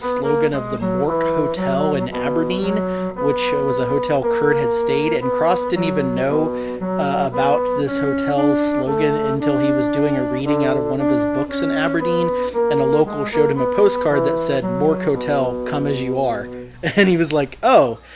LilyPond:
\new Staff \with { instrumentName = "bassoon" } { \time 4/4 \tempo 4 = 115 b8 ais8 gis8 fis8 e4 fis4 | b,4 fis4 b2 | ais2 b4 fis4 | b,4 fis4 b4 cis'4 |
d'4 a4 d'2 | d4 d'4 cis'4 b4 | ais4 gis8 ais8 b4 e4 | fis4 b,2. | }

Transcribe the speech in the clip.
slogan of the Morck Hotel in Aberdeen, which uh, was a hotel Kurt had stayed, and Cross didn't even know uh, about this hotel's slogan until he was doing a reading out of one of his books in Aberdeen, and a local showed him a postcard that said "Morck Hotel, come as you are," and he was like, "Oh,